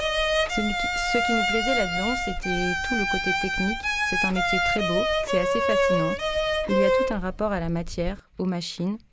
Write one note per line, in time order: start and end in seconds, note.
0.00 0.48 D#5
0.49 2.39 F5
2.42 3.82 G5
3.82 4.30 G#5
4.35 4.78 F5
4.78 5.25 D#5
5.27 6.18 C#5
6.18 6.66 D#5
6.68 7.16 C5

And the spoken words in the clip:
Ce, qui- nous plaisait là-dedans, c'était tout le côté technique. C'est un métier très beau, c'est assez fascinant. Il y a tout un rapport à la matière, aux machines.